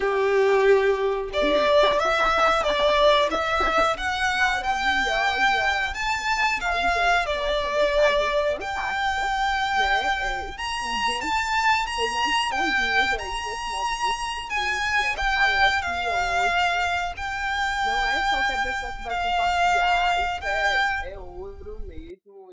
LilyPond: \new Staff \with { instrumentName = "violin" } { \time 4/4 \tempo 4 = 91 g'2 d''4 e''4 | d''4 e''4 fis''4 g''4~ | g''4 a''4 f''4 d''4~ | d''4 g''2. |
ais''4 a''4 ais''4 g''4 | ais''2 gis''4 g''4 | f''2 g''2~ | g''4 f''2 g''4 | }